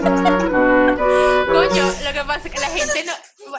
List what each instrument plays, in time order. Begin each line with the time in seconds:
0.00 bassoon F#3, clarinet C#4, oboe A#4, flute C#5
0.24 clarinet D4
0.38 clarinet E4
0.46 clarinet D4, oboe F#4, flute B4
0.52 bassoon B2
0.96 bassoon B3, clarinet F#4, oboe B4, flute D5
1.45 bassoon E3, clarinet G4, flute C#5
1.69 bassoon F#3, clarinet F#4, oboe A#4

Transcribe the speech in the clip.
Coño, lo que pasa es que la gente, no,